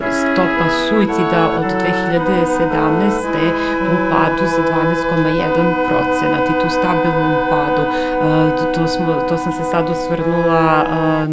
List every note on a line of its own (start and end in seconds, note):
0.00 0.53 C#4
0.00 2.12 E4
0.00 1.07 G#4
0.00 1.04 E5
0.53 1.06 B3
1.06 1.60 A3
1.06 1.60 C#5
1.06 3.20 F#5
1.60 2.14 F#3
1.60 2.14 A4
2.14 2.67 B3
2.14 3.22 D#4
2.14 11.24 B4
2.69 3.22 A3
3.21 3.75 G#3
3.21 5.34 E4
3.21 5.35 G#5
3.79 4.26 F#3
4.26 5.33 E3
5.34 10.17 B3
5.34 10.16 D#4
5.34 10.18 F#5
10.17 11.24 E3
10.17 10.70 E4
10.17 11.24 G#5
10.70 11.23 D#4